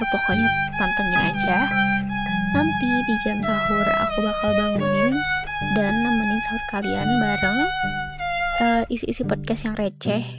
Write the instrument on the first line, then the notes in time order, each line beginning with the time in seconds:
violin
0.00 G5
0.72 G#5
1.33 G5
2.08 G#5
3.42 E5
4.08 D#5
4.79 C#5
5.11 F#5
5.46 G#5
6.81 F#5
8.18 F5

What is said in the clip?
Pokoknya pantengin aja. Nanti di jam sahur aku bakal bangunin dan nemenin sahur kalian bareng uh, isi-isi podcast yang receh